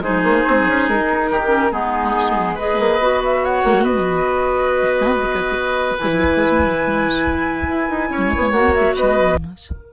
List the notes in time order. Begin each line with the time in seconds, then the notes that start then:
0.00 G#3 D#4 G#4 C5
0.23 A#3
0.46 C4
0.67 C#4
0.88 D#4 A#4
1.30 D#3 G4
1.47 C#4
1.71 G#3 B3 D#4 G#4
2.54 G#4 B4 D#5
2.79 A#3
2.99 B3 F#4
3.24 E5
3.43 C#5 F#5
3.63 A#3
3.83 B3 B4 D#5
5.98 E3 E4 G#5
7.68 E4
7.89 D#4
8.09 C#4 C#5
8.36 B3
8.51 A#3 F#4 F#5
8.73 E5
8.95 B3 B4 D#5